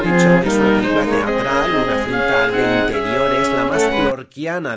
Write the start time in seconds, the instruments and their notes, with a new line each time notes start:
0.00 cello F3, horn C4, violin F4, oboe G#4
0.42 cello G3, horn A#3, violin D#4, oboe A#4
0.82 cello G#3, horn G#3, oboe C5
1.03 horn A#3
1.09 oboe C#5
1.25 horn C4, violin G#4, oboe D#5
1.46 cello A#3, horn C#4
1.68 cello C4, horn D#4
1.85 horn C4
1.91 cello G#3
2.08 horn C#4, cello C#4, oboe F5
2.49 cello C4, horn D#4, oboe F#5
2.91 cello C#4, horn C#4, oboe E5
3.71 cello A3, violin A4, oboe F#5
3.91 cello G#3, violin B4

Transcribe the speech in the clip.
dicho, es una película teatral, una cinta de interiores, la más lorquiana